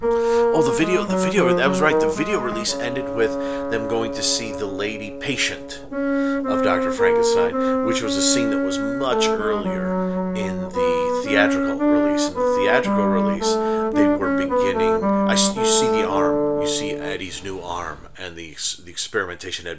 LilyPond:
\new Staff \with { instrumentName = "bassoon" } { \time 4/4 \tempo 4 = 112 ais4. gis8 fis8 f8 fis8 dis8 | gis4 cis2.~ | cis2. cis'4 | c'4 ais4 c'4 cis'4~ |
cis'4 a8 gis8 fis2 | b4 cis'4 d'4 b4 | g4 a4 d'8 cis'8 b8 a8 | g4 a4 d2 | }